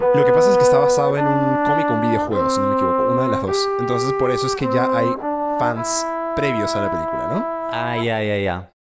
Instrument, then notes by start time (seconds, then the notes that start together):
trombone
0.00 B3
1.15 D4
2.32 C4
3.47 G4
4.60 C4
5.21 D4
5.75 E4